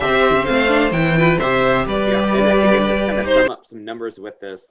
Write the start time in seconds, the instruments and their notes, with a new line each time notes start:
0.00 cello C4, viola G4, violin C5 E5
0.45 cello A3, viola C4, violin F5
0.67 viola D4
0.91 cello E3, viola E4, violin G5
1.16 viola F4, violin B4
1.38 cello C3, viola G4, violin C5 E5
1.86 cello G3, violin B4 D5
3.23 cello D#4, violin C5